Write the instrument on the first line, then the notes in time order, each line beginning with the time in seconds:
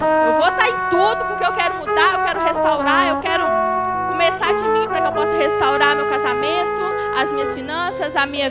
trombone
0.00 D#4
0.45 F#4
1.86 G#4
2.10 F#4
2.33 E4
2.54 D#4
2.77 C#4
3.25 F#4
4.45 G#4
4.63 A4
4.88 F#4
5.14 G#4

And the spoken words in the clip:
Eu vou estar em tudo porque eu quero mudar, eu quero restaurar, eu quero começar de mim para que eu possa restaurar meu casamento, as minhas finanças, a minha